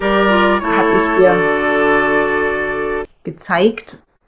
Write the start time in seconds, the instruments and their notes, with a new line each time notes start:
0.00 bassoon G3, clarinet G4, oboe A#4, flute D5
0.29 clarinet F4
0.59 bassoon A3, clarinet E4, oboe A4, flute C#5
1.20 bassoon D3, clarinet F#4, flute D5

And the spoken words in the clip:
habe ich ihr gezeigt,